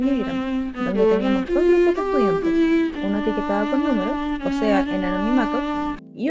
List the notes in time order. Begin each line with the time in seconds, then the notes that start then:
0.00 C4
0.74 B3
0.95 A3
1.20 C4
1.48 F4
1.95 G4
2.42 E4
2.95 D4
4.40 C#4
4.86 D4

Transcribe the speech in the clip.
Milgram, donde teníamos dos grupos de estudiantes, uno etiquetado con número, o sea, en anonimato, y